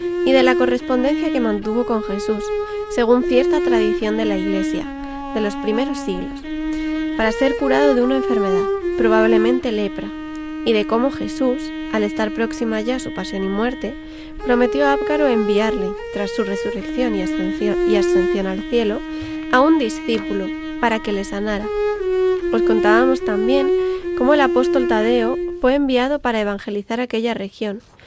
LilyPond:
\new Staff \with { instrumentName = "viola" } { \time 4/4 \tempo 4 = 75 f'4 dis'4 gis'2 | f'4 dis'4 cis'2 | dis'4 ais'8 gis'8 g'4 f'4 | dis'1~ |
dis'2 gis'2 | ais'4 dis'4 f'4 dis'4~ | dis'2. gis'8 fis'8 | f'4 fis'4 f'2 | }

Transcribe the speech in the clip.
y de la correspondencia que mantuvo con Jesús, según cierta tradición de la Iglesia, de los primeros siglos para ser curado de una enfermedad, probablemente lepra, y de cómo Jesús, al estar próxima ya su pasión y muerte, prometió a Ábcaro enviarle, tras su resurrección y ascensión, al cielo, a un discípulo para que le sanara. Os contábamos también cómo el apóstol Tadeo fue enviado para evangelizar aquella región,